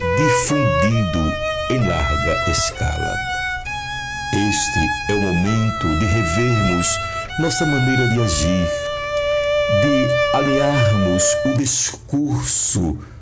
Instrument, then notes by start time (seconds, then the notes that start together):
violin
0.00 B4
0.48 C#5
0.90 D#5
1.81 E5
2.74 F#5
3.65 G#5
5.45 E5
7.29 F#5
8.17 D5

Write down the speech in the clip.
difundido em larga escala. Este é o momento de revermos nossa maneira de agir, de alinharmos o discurso